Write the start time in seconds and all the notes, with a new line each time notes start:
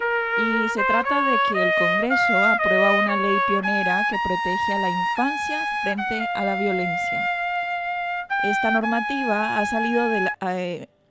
0.00 A#4
0.77 C5
1.03 C#5
1.53 D#5
2.09 F5
2.59 D#5
3.08 C#5
3.62 G#5
4.12 A#5
5.16 G#5
5.97 F#5
6.20 F5
8.29 G5
8.82 G#5